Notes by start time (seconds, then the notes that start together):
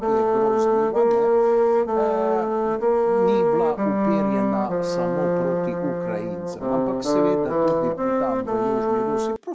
0.00 A3
0.93 A#3
1.85 A3
2.80 A#3
3.76 G3
4.67 F3
6.58 C3
7.03 D3
7.47 E3
7.96 C4
8.45 A3